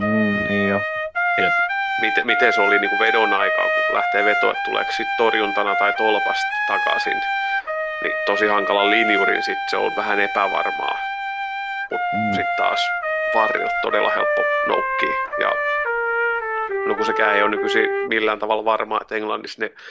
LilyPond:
\new Staff \with { instrumentName = "trumpet" } { \time 4/4 \tempo 4 = 106 dis''2 f''4 g''4 | f''4 g''4 dis''4 f''4 | g''2 f''8 g''4 gis''8~ | gis''8 g''4 dis''2 f''8~ |
f''8 g''2.~ g''8~ | g''4 f''2 dis''4 | f''8 dis''8 d''4 c''4 d''4 | ais'4 a'8 g'8 a'4 g'4 | }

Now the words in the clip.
Mm, niin jo. Et miten, miten se oli niin kuin vedon aikaa, kun lähtee veto, että tuleeko sitten torjuntana tai tolpasta takaisin. Niin tosi hankala linjurin sitten se on vähän epävarmaa. Mutta mm. sitten taas Varrilta todella helppo noukki. Ja No kun sekään ei ole nykyisin millään tavalla varmaa, että Englannissa ne